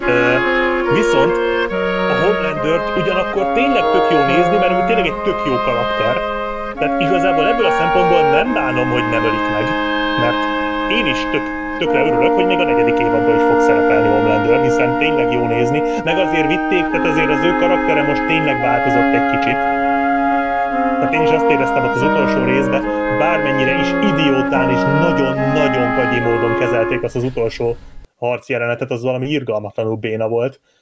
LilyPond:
<<
  \new Staff \with { instrumentName = "flute" } { \time 4/4 \tempo 4 = 71 cis''2 dis''2 | f''2 dis''2 | f''4 g''4 gis''2~ | gis''2 f''2~ |
f''2. g''4 | gis''2 f''2~ | f''2 dis''8 cis''8 c''4 | cis''4 dis''2 cis''4 | }
  \new Staff \with { instrumentName = "oboe" } { \time 4/4 gis'4 ais'8 c''8 cis''4 c''4 | cis''2 c''2 | cis''2 c''2~ | c''2 ais'2~ |
ais'1 | gis'1~ | gis'4 ais'2 gis'4~ | gis'4 ais'4 gis'2 | }
  \new Staff \with { instrumentName = "clarinet" } { \time 4/4 f'2 ais'4 gis'4~ | gis'1~ | gis'4 ais'4 dis'2~ | dis'2 d'2~ |
d'2. dis'4~ | dis'2 cis'2~ | cis'2 dis'2 | cis'2 c'4 f'4 | }
  \new Staff \with { instrumentName = "bassoon" } { \time 4/4 cis'8 c'8 ais4 fis4 gis4 | cis8 dis8 f8 fis8 gis2 | cis'4 ais4 gis2~ | gis2 ais2~ |
ais2. dis'4 | c'2 cis'4 cis4 | cis'8 c'8 ais8 gis8 g4 gis4 | f4 fis4 gis4 cis4 | }
>>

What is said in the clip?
Viszont a Homelandert ugyanakkor tényleg tök jó nézni, mert ő tényleg egy tök jó karakter. Tehát igazából ebből a szempontból nem bánom, hogy nem ölik meg, mert én is tök, tökre örülök, hogy még a negyedik évadban is fog szerepelni Homelander, hiszen tényleg jó nézni, meg azért vitték, tehát azért az ő karaktere most tényleg változott egy kicsit. Tehát én is azt éreztem ott az utolsó részben, bármennyire is idiótán és nagyon-nagyon kagyi módon kezelték azt az utolsó harc jelenetet, az valami irgalmatlanul béna volt,